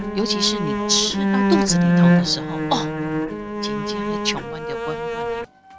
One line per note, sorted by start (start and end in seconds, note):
0.00 1.09 G#3
1.13 1.68 G3
1.69 2.23 F3
2.23 3.28 D#3
3.28 4.37 G#3
4.39 5.44 A#3